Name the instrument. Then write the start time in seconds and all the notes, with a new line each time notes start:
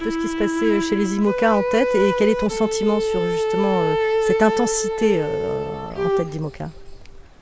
violin
0.00 E4
1.25 B4
2.48 A4
5.95 G4